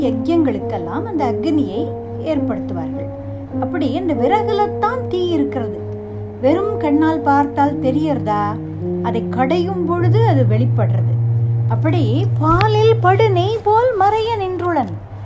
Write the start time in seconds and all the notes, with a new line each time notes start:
0.00 C4
0.58 A#3
1.15 G#3
1.73 A#3
2.34 C4
2.91 C#4
3.51 C4
4.14 A#3
5.27 G#3
6.47 A#3
7.64 D#3
8.79 F3
9.99 A#2